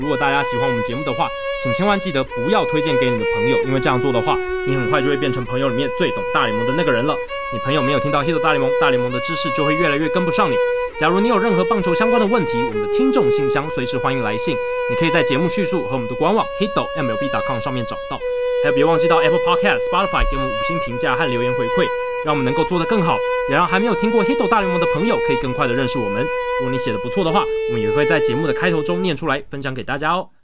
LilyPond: \new Staff \with { instrumentName = "violin" } { \time 4/4 \tempo 4 = 66 b'4 cis''4. b'4 ais'8 | fis'2 b'2 | cis''4 b'4 cis''4 b'4 | ais'4 b'8 ais'8 gis'4 b'4~ |
b'2 cis''2 | b'2 cis''4 b'4~ | b'8 ais'8 b'4 ais'4 b'8 ais'8 | b'2 a'2 | }